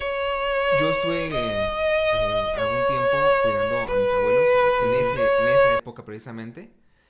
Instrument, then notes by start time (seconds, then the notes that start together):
violin
0.00 C#5
1.31 D#5
2.57 C#5
3.87 B4
5.16 C#5